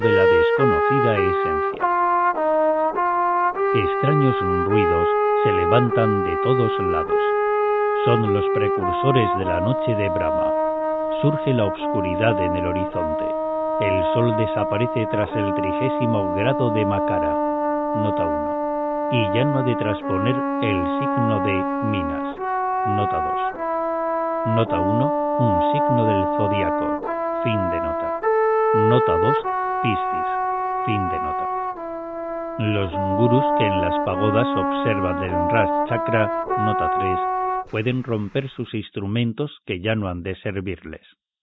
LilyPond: \new Staff \with { instrumentName = "trombone" } { \time 4/4 \tempo 4 = 51 ais'8 gis'8 g'8 f'8 dis'8 f'8 g'4 | gis'4 g'4 gis'4 g'8 f'8 | dis'2 d'4 dis'4~ | dis'4 d'2.~ |
d'4 cis'2 fis'4 | e'4 d'2 e'4 | a'4 fis'2 e'4 | d'4 cis'4 d'8 e'8 fis'4 | }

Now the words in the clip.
de la desconocida esencia. Extraños ruidos se levantan de todos lados. Son los precursores de la noche de Brahma, surge la obscuridad en el horizonte. El sol desaparece tras el trigésimo grado de Macara, nota 1, y ya no ha de trasponer el signo de Minas, nota 2. Nota 1, un signo del zodiaco, fin de nota. Nota 2, Piscis, fin de nota. Los gurus que en las pagodas observan el Ras Chakra, nota 3, pueden romper sus instrumentos que ya no han de servirles.